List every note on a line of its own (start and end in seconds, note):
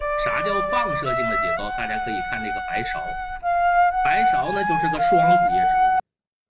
0.00 1.04 D5
1.04 1.57 E5
1.57 3.39 F#5
3.42 3.90 F5
3.90 4.42 F#5
4.44 4.96 G#5
4.97 5.48 F5
5.48 6.00 F#5